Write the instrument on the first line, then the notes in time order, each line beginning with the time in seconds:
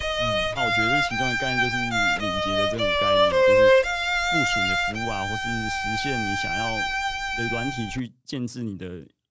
violin
0.00 D#5
0.56 F5
1.10 G5
1.90 F5
2.19 D#5
2.78 D5
3.31 C5
3.83 F5
4.94 G5